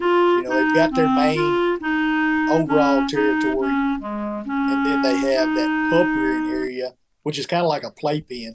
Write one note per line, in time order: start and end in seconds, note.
0.00 0.43 F4
0.47 0.90 D#4
0.90 1.34 C4
1.34 1.78 F4
1.80 2.65 D#4
2.65 3.09 C#4
3.12 3.56 D#4
3.57 3.99 C#4
3.99 4.43 G#3
4.45 5.33 C#4
5.33 6.66 D#4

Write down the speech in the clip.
you know, they've got their main overall territory, and then they have that pup rearing area, which is kind of like a playpen.